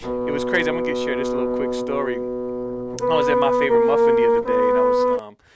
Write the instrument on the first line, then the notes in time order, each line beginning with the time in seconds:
bassoon
0.02 B2
2.99 B3
3.68 A#3
4.44 B3